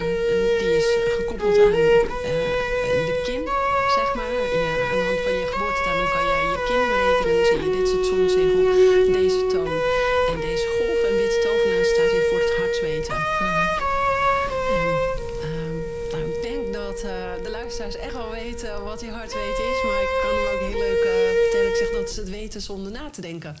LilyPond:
\new Staff \with { instrumentName = "viola" } { \time 4/4 \tempo 4 = 87 ais'2 gis'8 ais'8 b'4~ | b'4 cis''4 b'2 | cis''4. b'4 ais'8 fis'4~ | fis'2 b'4 ais'4~ |
ais'2. dis''4 | cis''4 c''4 ais'2~ | ais'1 | c''2 ais'2 | }